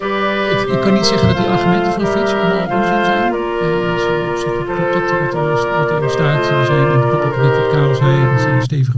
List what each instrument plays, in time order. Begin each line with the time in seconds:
0.00 bassoon G3, clarinet G4, oboe B4, flute D5
0.66 bassoon C4, oboe C5, flute E5
1.00 bassoon A#3
1.33 bassoon A3, clarinet F4, flute F5
1.96 bassoon G3, clarinet G4, oboe A#4, flute E5
2.66 bassoon A3, clarinet F4, oboe C5, flute F5
3.29 bassoon A#3, oboe A#4, flute D5
4.67 bassoon F3, oboe A4, flute C5
5.31 bassoon A#3, oboe A#4, flute D5
5.98 clarinet G4, oboe C5, flute D#5
6.32 bassoon A3, clarinet F4
6.67 bassoon A#3, flute D5
6.99 oboe A#4
7.17 bassoon D3
7.31 bassoon D#3, clarinet G4, flute C5
7.99 bassoon F3, clarinet F4, oboe A4
8.31 clarinet D#4